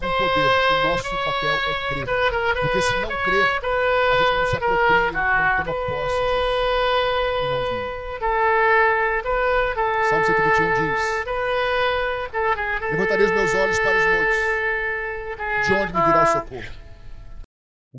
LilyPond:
\new Staff \with { instrumentName = "oboe" } { \time 4/4 \tempo 4 = 117 c''2 cis''2 | b'8 ais'8 b'4 cis''4 b'4~ | b'4 ais'4 fis'4 b'4~ | b'1 |
a'2 b'4 a'4~ | a'2 b'2 | a'8 gis'8 a'2.~ | a'2 gis'4 e'4 | }